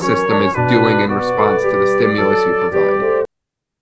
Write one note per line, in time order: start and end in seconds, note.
0.00 0.54 F#3
0.00 0.28 C#4
0.00 0.52 A#4
0.00 0.54 C#5
0.28 0.40 D4
0.40 0.54 C#4
0.52 1.07 B2
0.52 1.08 D4
0.52 1.06 F#4
0.52 1.08 B4
1.07 1.34 B3
1.07 1.61 F#4
1.07 2.15 B4
1.07 3.25 D5
1.37 1.62 A3
1.61 2.16 G3
1.61 2.15 G4
2.16 2.70 F#3
2.16 2.71 A4
2.16 2.72 A4
2.71 2.99 G3
2.71 3.25 G4
2.71 2.99 B4
3.00 3.25 A3
3.00 3.25 C5